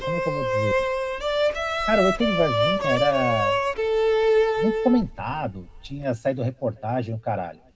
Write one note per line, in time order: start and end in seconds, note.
0.00 1.20 C5
1.20 1.52 D5
1.54 2.18 E5
2.20 2.81 D5
2.81 2.96 C#5
2.96 3.12 D5
3.12 3.75 C#5
3.76 5.02 A4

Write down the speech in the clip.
Como é que eu vou dizer? Cara, o ET de Varginha era muito comentado, tinha saído reportagem, o caralho.